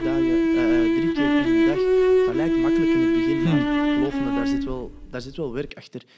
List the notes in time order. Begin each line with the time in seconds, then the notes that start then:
0.00 E4
1.16 D4
1.44 E4
1.73 F#4
2.33 E4
3.49 D4
4.10 C#4